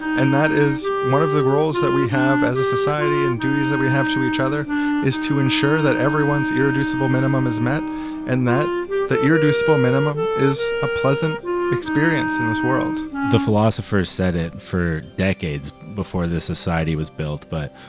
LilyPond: \new Staff \with { instrumentName = "clarinet" } { \time 4/4 \tempo 4 = 142 dis'2 g'2 | f'4 d'4 g'4 f'4 | dis'2. d'4 | dis'1~ |
dis'1 | f'4 g'8 a'8 ais'2 | a'4 ais'2 f'4 | dis'2. cis'4 | }